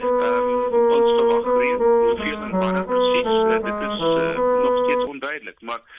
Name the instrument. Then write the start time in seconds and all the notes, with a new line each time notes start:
bassoon
0.00 B3
0.71 A#3
1.42 B3
1.78 A#3
2.18 G#3
2.51 F#3
2.86 B3
3.23 A3
3.62 G#3
3.98 E3
4.33 B3